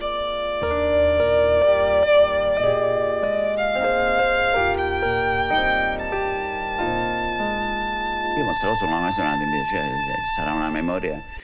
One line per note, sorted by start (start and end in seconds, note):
0.00 3.57 D5
3.57 4.77 F5
4.77 5.97 G5
5.98 11.38 A5